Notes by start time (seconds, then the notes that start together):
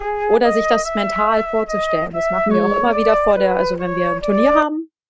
0.00 G#4
0.42 D#5
0.84 E5
1.66 D#5
2.13 E5
2.50 C#5
2.91 D5
3.35 B4
3.79 C#5
4.21 D5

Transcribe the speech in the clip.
oder sich das mental vorzustellen. Das machen wir mhm. auch immer wieder vor der, also wenn wir ein Turnier haben,